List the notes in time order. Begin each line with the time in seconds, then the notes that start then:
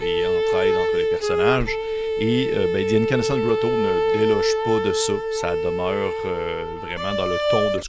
0.00 A4
1.20 G#4
1.65 A4
6.96 D5